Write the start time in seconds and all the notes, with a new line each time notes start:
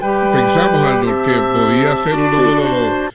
0.00 G3 G4 B4 G5
1.03 C4 E5 A5
2.08 D4 F#4 D5
2.63 C5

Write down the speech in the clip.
pensamos, Arnold, que podía ser uno de los